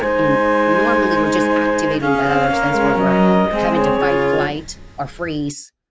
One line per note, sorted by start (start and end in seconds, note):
0.00 1.99 G#3
0.00 2.01 D#4
0.00 1.99 C5
0.00 1.98 G#5
1.99 2.25 C#4
1.99 3.49 C#4
1.99 2.48 G#4
1.99 2.99 F5
2.27 2.51 C4
2.50 2.73 A#3
2.50 3.49 A#4
2.73 2.96 G#3
2.96 3.45 F#3
2.96 3.73 D#5
3.50 3.97 G#3
3.50 4.00 C4
3.50 4.49 G#4
3.76 4.51 C#5
3.97 4.46 C#3
3.97 4.50 F4